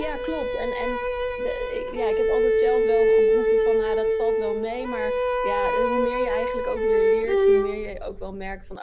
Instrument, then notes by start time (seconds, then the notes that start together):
viola
0.00 B4
1.95 A4
4.83 B4
6.76 A4
7.27 G4